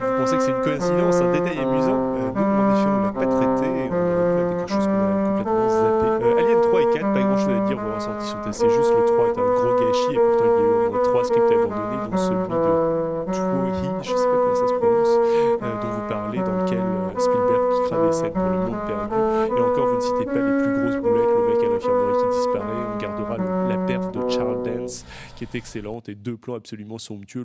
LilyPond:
\new Staff \with { instrumentName = "bassoon" } { \time 4/4 \tempo 4 = 77 c'4 f4 c4 g4 | c4 f4 g4 a4 | ais4 g4 gis4 ais4 | b4 ais4 b8 ais8 gis8 fis8 |
e4 fis4 b4 ais4 | gis4 fis4 b4 e8 fis8 | gis8 a8 b4 cis'4 ais4 | b4 gis4 fis4 b,4 | }